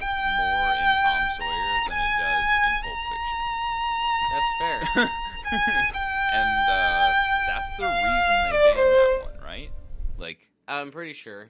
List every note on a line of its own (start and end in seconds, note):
0.00 1.40 G5
1.40 1.87 A#5
1.90 2.83 G#5
2.83 5.42 A#5
5.44 5.91 G#5
5.93 7.80 G5
7.80 8.51 F5
8.51 8.75 D5
8.75 9.23 C5